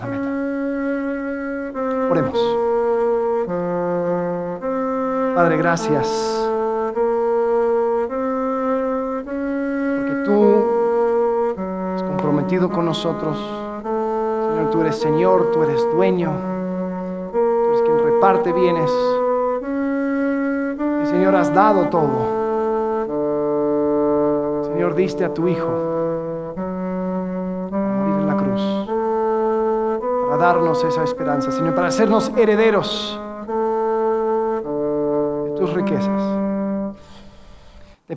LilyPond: \new Staff \with { instrumentName = "bassoon" } { \time 4/4 \tempo 4 = 52 cis'4. c'8 ais4 f4 | c'4 a4 ais4 c'4 | cis'4 ais4 fis4 gis4 | a4 ais4 fis4 ais4 |
b4 cis'4 d'4 a4 | d2 e4 fis4 | g4 a4 b4 c'4 | gis4 a4 d4 g4 | }